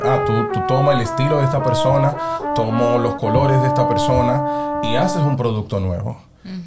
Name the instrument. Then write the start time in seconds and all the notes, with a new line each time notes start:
trombone
0.00 G#4
0.49 F#4
1.03 E4
1.58 D#4
2.14 E4
2.42 D4
2.67 C#4
3.21 D4